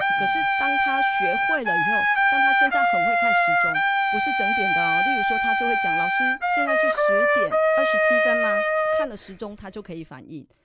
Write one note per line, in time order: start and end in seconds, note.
0.00 1.59 G5
1.64 2.16 G#5
2.16 2.69 G5
2.71 3.74 F5
3.74 6.39 G5
6.41 6.67 F5
6.67 6.93 D#5
6.96 7.49 D5
7.51 9.10 D#5